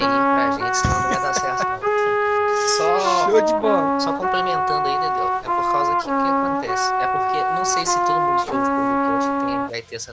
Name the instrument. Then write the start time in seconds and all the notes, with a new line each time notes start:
trombone
0.00 C#4
0.59 F#4
1.82 G#4
3.03 F4
3.32 D#4
3.62 C#4
4.21 F#4
5.47 F4
6.05 C#4
6.66 F#4
7.85 F4
8.51 C#4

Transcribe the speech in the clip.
aí pra gente, senão não vai dar certo, não. Só, Show de bola. Só complementando aí, Dedeu, é por causa que que acontece? É porque não sei se todo mundo que ouve o podcast tem, vai ter essa